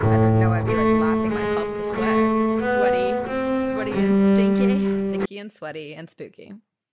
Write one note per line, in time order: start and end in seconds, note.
0.01 0.67 A2
0.67 1.30 A3
1.30 1.95 G#3
1.95 2.60 A3
2.60 3.25 B3
3.26 3.91 C4
3.92 5.23 G3